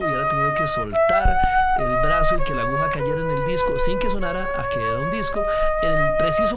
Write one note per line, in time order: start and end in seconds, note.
0.00 0.86 D#5
0.92 1.20 E5
1.20 1.77 F#5
1.77 2.37 D#5
2.38 2.97 C#5
2.97 4.16 B4
4.20 5.33 C#5
5.33 6.52 D#5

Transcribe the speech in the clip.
hubiera tenido que soltar el brazo y que la aguja cayera en el disco sin que sonara a que era un disco en el preciso